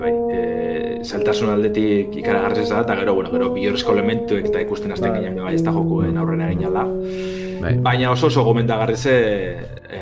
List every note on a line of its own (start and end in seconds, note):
0.00 1.09 A#3
1.13 2.21 G#3
2.21 3.30 A#3
3.30 3.83 B3
3.83 4.38 A#3
4.41 4.95 G#3
4.95 5.47 F#3
5.47 6.57 E3
6.57 7.66 F#3
7.68 8.77 B2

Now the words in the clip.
bai. E, saltasun aldetik ikaragarrez da, eta gero, bueno, gero biorrezko elementuek eta ikusten azten Bai. ginen bai, ez da jokuen aurrera egin ala. Bai. Baina oso oso gomendagarri ze e,